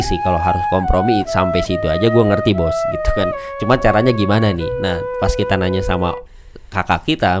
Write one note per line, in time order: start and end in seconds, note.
0.00 0.82 G#5
0.82 1.23 F#5
1.25 1.66 E5
1.67 2.50 D#5
2.52 2.92 E5
2.92 3.32 D#5
3.32 4.57 C#5
4.58 6.25 B4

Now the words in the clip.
sih kalau harus kompromi sampai situ aja gue ngerti bos gitu kan. Cuma caranya gimana nih? Nah pas kita nanya sama kakak kita